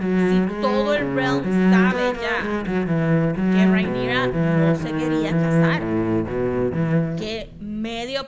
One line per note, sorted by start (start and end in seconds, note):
0.00 0.48 F#3
0.48 0.96 G#3
0.99 1.43 C#3
1.43 1.90 F#3
1.90 2.14 B3
2.15 2.39 A#3
2.41 2.65 G#3
2.66 2.86 F#3
2.86 3.34 E3
3.36 3.84 F#3
3.86 4.32 B2
4.32 4.80 E3
4.80 5.28 D#3
5.31 5.77 E3
5.77 6.25 A2
6.27 6.72 B2
6.72 7.20 E3